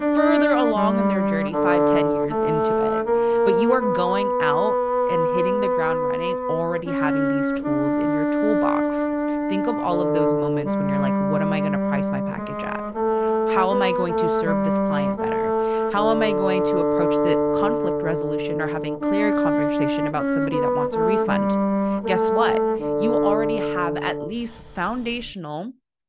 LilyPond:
\new Staff \with { instrumentName = "bassoon" } { \time 4/4 \tempo 4 = 79 d'4 g4 d4 a4 | ais4 b2.~ | b4 cis'4 d'2~ | d'4 d4 g2~ |
g16 gis8. a4 b8 a8 g4 | a4 d2.~ | d4 d'4. cis'8 b8 a8 | g4 a4 d2 | }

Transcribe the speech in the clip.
further along in their journey, five, ten years into it. But you are going out and hitting the ground running, already having these tools in your toolbox. Think of all of those moments when you're like, what am I going to price my package at? How am I going to serve this client better? How am I going to approach the conflict resolution or having clear conversation about somebody that wants a refund? Guess what? You already have at least foundational